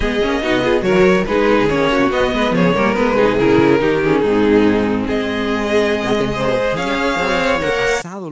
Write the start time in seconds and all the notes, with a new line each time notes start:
0.00 G#3 B3 G#4 D#5
0.21 A#3 C#4
0.41 B3 D#4 F#4
0.63 F4 G#4
0.81 F#3 F#4 A#4 C#5
1.26 G#3 D#4 G#4 B4
1.69 A#3 C#4 C#5
1.92 F#4
2.10 B3 D#5
2.32 G#3 B4
2.51 F3 G#4 C#5
2.74 G3 A#3 A#4
2.94 G#3 B3 B4
3.16 D#4 G#4
3.38 C#3 E4 A#4
3.79 D#3 D#4 G4
4.03 C#4 G#4
4.20 G#2 C4 D#4
5.06 G#3 G#4 D#5
6.32 G#4 C5
6.76 C#4 C#5 F5
7.18 C4
7.61 A#3 A#4 F#5